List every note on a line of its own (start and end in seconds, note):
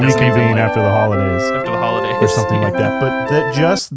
0.00 0.52 A3
0.00 0.54 C4
0.00 0.55 E5
0.00 0.55 A5
0.52 1.06 B3
0.52 1.10 D4
0.52 1.09 D5
0.52 1.10 G5
1.10 1.63 C4
1.10 1.64 G4
1.10 3.54 C5
1.10 1.64 E5
1.63 1.89 F3
1.63 2.72 F4
1.63 2.72 A5
1.89 2.16 G3
2.17 2.44 A3
2.47 2.72 F3
2.72 3.26 C4
2.72 3.79 E4
2.72 3.25 G5
3.25 3.53 A3
3.25 3.52 A5
3.53 3.79 C4
3.53 3.79 B4
3.53 3.79 G5